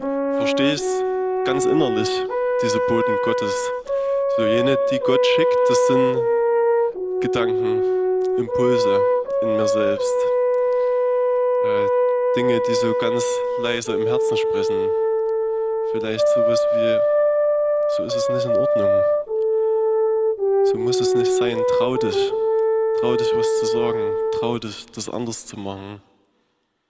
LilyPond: \new Staff \with { instrumentName = "horn" } { \time 4/4 \tempo 4 = 78 cis'4 fis'2 b'4~ | b'4 cis''4. b'4. | ais'4 fis'2 b'4 | cis''4 b'2.~ |
b'2 a'2~ | a'4 d''2~ d''8 cis''8 | d''4 a'4. g'8 fis'4 | b'8 a'16 g'16 a'2. | }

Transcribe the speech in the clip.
verstehe ich es ganz innerlich, diese Boten Gottes. So jene, die Gott schickt, das sind Gedanken, Impulse in mir selbst. Äh, Dinge, die so ganz leise im Herzen sprechen. Vielleicht sowas wie, so ist es nicht in Ordnung. So muss es nicht sein. Trau dich. Trau dich, was zu sagen. Trau dich, das anders zu machen.